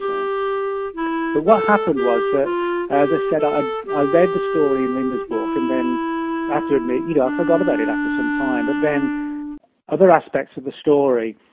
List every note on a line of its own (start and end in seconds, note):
0.00 0.93 G4
0.93 1.41 E4
1.44 1.92 A4
1.93 2.41 G4
2.42 2.88 F4
2.88 3.36 G4
3.36 3.84 A4
3.85 5.28 G4
5.28 7.20 E4
7.22 9.58 D4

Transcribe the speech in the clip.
So, but what happened was that, as I said, I I read the story in Linda's book, and then, I have to admit, you know, I forgot about it after some time. But then, other aspects of the story